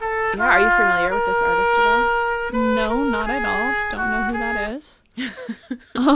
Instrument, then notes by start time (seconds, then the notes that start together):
oboe
0.00 A4
0.37 F4
1.10 A#4
2.52 B4
2.88 A#4
3.24 G#4
3.96 F#4
4.32 G#4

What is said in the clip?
Yeah, are you familiar with this artist at all? No, not at all. Don't know who that is.